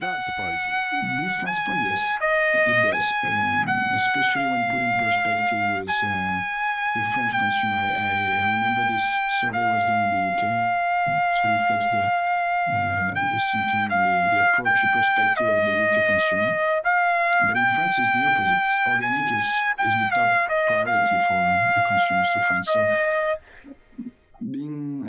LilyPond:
\new Staff \with { instrumentName = "trumpet" } { \time 4/4 \tempo 4 = 82 fis''2 gis''4 dis''4 | gis''4 fis''4 f''2 | gis''2 g''2~ | g''4 f''2.~ |
f''2 g''4 f''4 | g''4 dis''2 f''4 | g''2 gis''4 g''8 f''8 | dis''8 f''2~ f''8 dis''4 | }